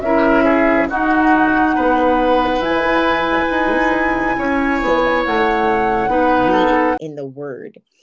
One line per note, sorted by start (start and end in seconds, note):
0.00 0.87 C#4
0.00 0.89 E4
0.00 0.43 A#4
0.00 0.87 E5
0.43 0.87 G#4
0.89 1.76 D#4
0.89 2.62 D#4
0.89 1.75 F#4
0.89 2.61 F#5
1.75 2.59 B3
1.75 4.36 B4
2.59 3.45 E4
2.59 6.09 E4
2.59 5.22 G#5
3.50 4.37 D#4
4.37 4.81 C#4
4.37 6.09 C#5
4.81 5.24 B3
5.25 6.07 A3
5.25 6.98 F#5
6.07 6.94 B3
6.07 6.96 D#4
6.07 6.51 B4
6.51 6.95 A4